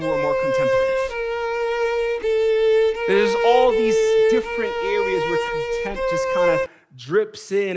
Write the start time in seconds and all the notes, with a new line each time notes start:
0.00 C5
1.08 A#4
2.22 A4
2.94 A#4
3.69 A4
4.43 A#4
5.95 C5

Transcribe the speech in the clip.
who are more contemplative. There's all these different areas where contempt just kind of drips in.